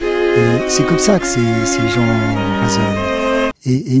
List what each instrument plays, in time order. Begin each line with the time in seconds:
0.00 cello C4, viola F4, violin G#4 D#5
0.58 viola D#4, violin F#4
1.17 cello C#4, viola C#4, violin F4 F5
2.33 cello G3, violin A#4 D#5
2.93 cello A3, viola C4, violin C5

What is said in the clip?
Euh, c'est comme ça que ces, gens raisonnent. Et